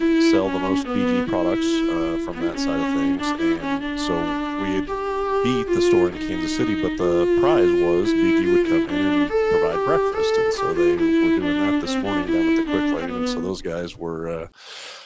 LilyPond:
\new Staff \with { instrumentName = "viola" } { \time 4/4 \tempo 4 = 142 e'4 cis'4 b4 e'4~ | e'4. b16 e'16 cis'4. d'8 | e'8 cis'8 d'2~ d'8 g'8~ | g'4. f'4 dis'4.~ |
dis'8 f'2~ f'8 e'4 | f'8 e'8 d'4 a'4 g'4 | a'4 g'8 f'8 e'4 d'4 | c'8 d'8 e'4 d'8. c'16 b4 | }